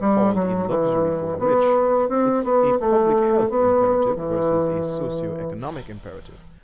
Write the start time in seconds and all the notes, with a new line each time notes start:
0.00 G3
0.34 F#3
0.68 E3
1.38 B3
2.08 C4
2.43 B3
2.79 A3
3.49 B3
4.15 E3